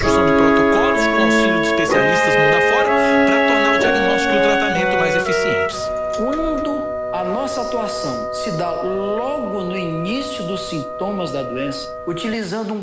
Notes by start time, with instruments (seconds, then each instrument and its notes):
0.01 double bass C#4, horn E4, clarinet G#4, trumpet C#5
0.94 double bass A3, clarinet C#5
1.90 double bass G#3, horn G#4, clarinet C5, trumpet D#5
2.85 double bass C#4, clarinet C#5, trumpet E5
3.82 double bass A#3, horn C#4, trumpet F#5
4.28 double bass G#3
4.75 double bass F#3, horn F#4, clarinet B4
5.24 clarinet A#4, trumpet E5
5.68 double bass B3, clarinet B4, trumpet D#5